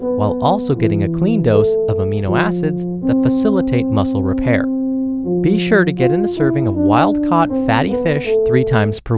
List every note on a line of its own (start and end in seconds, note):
0.00 0.75 B3
0.75 1.49 E3
1.49 2.24 A3
2.27 3.01 F3
3.01 5.24 C4
5.24 5.97 F3
5.97 6.34 F4
6.36 6.74 E4
6.74 7.49 D4
7.49 7.86 C4
7.89 8.24 B3
8.24 8.98 A3